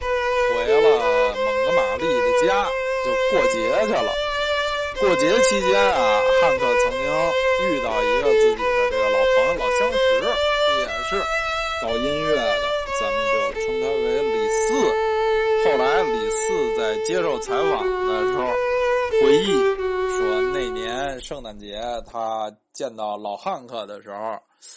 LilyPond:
\new Staff \with { instrumentName = "violin" } { \time 4/4 \tempo 4 = 91 b'4 a'8 b'8 c''4 b'4 | c''2 d''4. c''8~ | c''8 b'8 c''4 b'8 c''4. | b'8 a'8 b'8 c''4 b'8 c''8 d''8~ |
d''8 e''4. d''4. cis''8~ | cis''8 a'2.~ a'8~ | a'2~ a'8 g'8 fis'4 | b'4 a'8 g'8 fis'2 | }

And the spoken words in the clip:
回了蒙哥马利的家，就过节去了。过节期间啊，汉克曾经。遇到一个自己的这个老朋友、老相识，也是搞音乐的，咱们就称他为李四。后来李四在接受采访的时候回忆说，那年圣诞节他见到老汉克的时候，